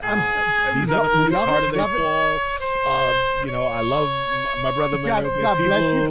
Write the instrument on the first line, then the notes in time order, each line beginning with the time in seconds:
oboe
0.02 G#4
0.87 A#4
1.30 C5
1.73 C#5
2.60 C5
3.47 C#5
5.23 C5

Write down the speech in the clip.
I'm Uh, these lo- other movies, love it, Harder They love. Fall. Um, you know, I love my, my brother Mario God- God bless you